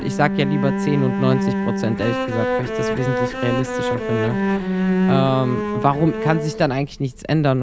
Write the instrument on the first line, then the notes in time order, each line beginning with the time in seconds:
cello
0.00 G3
1.98 C4
2.29 B3
2.66 A3
2.97 B3
3.32 C4
3.65 B3
3.98 A3
4.31 G3
4.59 F#3
5.27 G#3
5.93 A3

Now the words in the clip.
Ich sage ja lieber 10 und 90 Prozent, ehrlich gesagt, weil ich das wesentlich realistischer finde. Ähm, warum kann sich dann eigentlich nichts ändern?